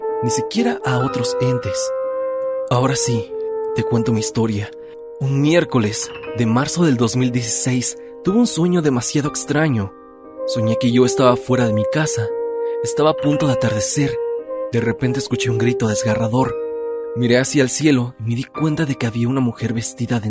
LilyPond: \new Staff \with { instrumentName = "horn" } { \time 4/4 \tempo 4 = 110 a'4 g'8 a'8 b'4 c''4~ | c''4 ais'4 a'2 | ais'1~ | ais'1~ |
ais'2. c''4 | g'4 c''4 ais'2 | c''4. ais'4 c''8 ais'8 gis'8 | g'4 c''4 ais'2 | }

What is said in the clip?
ni siquiera a otros entes. Ahora sí, te cuento mi historia. Un miércoles de marzo del 2016 tuve un sueño demasiado extraño. Soñé que yo estaba fuera de mi casa. Estaba a punto de atardecer. De repente escuché un grito desgarrador. Miré hacia el cielo y me di cuenta de que había una mujer vestida de